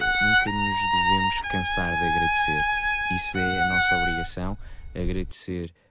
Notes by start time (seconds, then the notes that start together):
0.00 F#5
0.46 A#5
1.43 G#5
3.34 F#5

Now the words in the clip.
nunca nos devemos cansar de agradecer. Isso é a nossa obrigação, agradecer